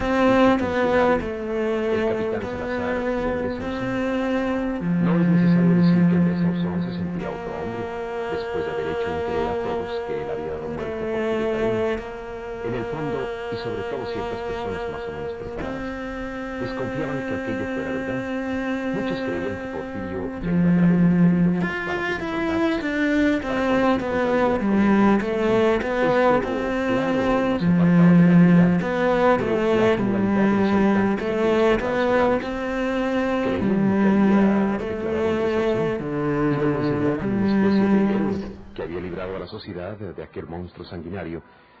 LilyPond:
\new Staff \with { instrumentName = "cello" } { \time 4/4 \tempo 4 = 50 c'8 b8 a4 b4 c'4 | f2 ais2~ | ais4 a4 ais2~ | ais4 c'2.~ |
c'4 f4 f'8 e'8 d'8 c'8 | b8 g8 a8 b8 c'4 f4 | b8 a8 g4 a8 b8 c'4 | g4 a4 d4 g4 | }